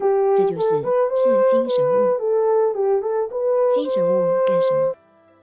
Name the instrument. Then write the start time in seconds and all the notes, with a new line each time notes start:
horn
0.00 G4
0.56 A4
0.83 B4
1.10 C5
1.64 B4
2.19 A4
2.74 G4
3.02 A4
3.31 B4
3.84 C5